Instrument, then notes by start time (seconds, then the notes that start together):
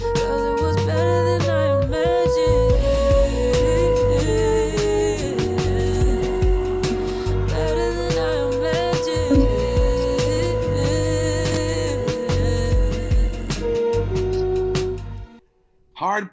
horn
0.00 A#4
0.92 B4
1.40 C#5
1.89 B4
2.80 C#5
3.31 B4
4.24 A4
4.70 G#4
5.16 F#4
7.53 A#4
7.95 B4
13.60 A#4
14.07 F#4